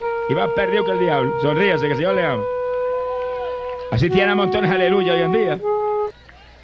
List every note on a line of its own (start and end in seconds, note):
0.00 2.03 A#4
2.03 4.04 B4
4.04 5.56 F#4
5.58 6.09 G#4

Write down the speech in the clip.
Y vas perdido que el diablo. Sonríase, que el Señor le ama. Así tiene montones aleluya hoy en día.